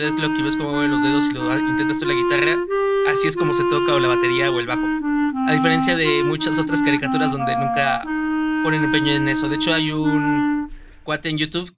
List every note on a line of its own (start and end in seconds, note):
0.00 0.67 D#4
0.68 1.35 D4
1.35 2.01 D#4
2.01 2.66 F4
2.66 3.33 G4
3.34 4.67 F4
4.67 5.00 D#4
5.00 5.31 D4
5.31 5.98 C4
6.02 6.35 F4
6.36 6.66 D#4
6.66 7.00 D4
7.01 7.35 C4
7.35 8.02 A#3
8.03 10.00 D#4
10.00 10.66 D4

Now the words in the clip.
Deathclock y ves cómo mueven los dedos y lo intentas tocar la guitarra, así es como se toca o la batería o el bajo. A diferencia de muchas otras caricaturas donde nunca ponen empeño en eso. De hecho, hay un cuate en YouTube